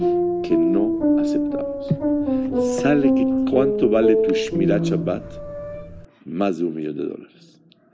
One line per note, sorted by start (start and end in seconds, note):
0.00 0.49 F4
0.49 0.99 E4
1.00 1.50 D4
1.50 2.00 C#4
2.00 2.25 D4
2.25 2.50 C4
2.52 3.01 B3
3.01 3.51 C4
3.51 4.00 G#3
4.00 4.50 A3
4.51 5.01 E3